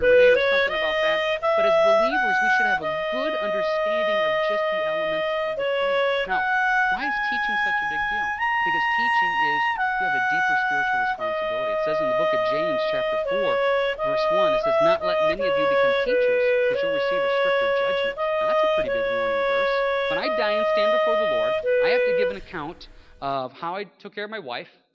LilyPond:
\new Staff \with { instrumentName = "clarinet" } { \time 4/4 \tempo 4 = 86 b'8 cis''8 dis''4 e''4 fis''4 | dis''1 | cis''4 fis''4 gis''2 | ais''2 fis''2 |
dis''2. cis''4 | dis''4 e''8 dis''8 cis''4 b'4 | cis''2 dis''4 cis''4~ | cis''4 dis''2 b'4 | }